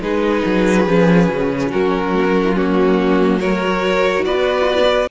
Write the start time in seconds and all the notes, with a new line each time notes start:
0.00 G#3 D#4 G#4 B4
0.45 F#3
0.86 F3 C#4
1.29 C#3
1.69 F#3 F#4 A#4
2.54 A#3 C#4 F#4
3.39 F#4 A#4 C#5
4.23 B3 B4 D5